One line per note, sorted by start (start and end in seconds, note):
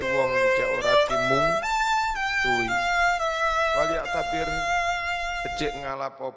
0.01 0.81 C5
0.81 1.08 D5
1.09 1.62 E5
1.62 2.15 A5
2.15 2.68 G5
2.68 3.19 F5
3.19 3.99 E5
4.04 5.91 F5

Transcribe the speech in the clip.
wong cek ora dimung suwi. Wali tabir becik ngalapo